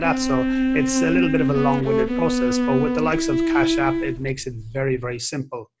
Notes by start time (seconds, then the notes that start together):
0.00 C4
1.55 B3
1.85 A3
2.07 B3
3.12 E4